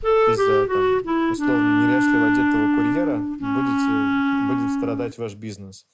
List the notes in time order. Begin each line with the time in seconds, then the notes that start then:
0.02 A4
0.37 G4
0.67 F#4
1.04 E4
1.37 D4
3.39 C#4